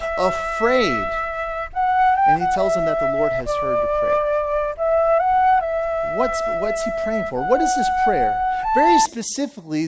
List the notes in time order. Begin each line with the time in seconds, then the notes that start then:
0.00 E5
1.73 F#5
2.15 G5
2.39 F#5
2.56 E5
3.45 D5
4.77 E5
5.19 F#5
5.60 E5
7.34 F#5
8.63 A5